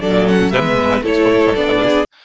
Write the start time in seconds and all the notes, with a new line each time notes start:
0.00 F#3 D4 A4 D5
0.27 C#4 F#5
0.50 G#3 B3 B4 E5
1.01 A3 E4 A4 C#5
1.55 B3 D4 D5
1.83 G#4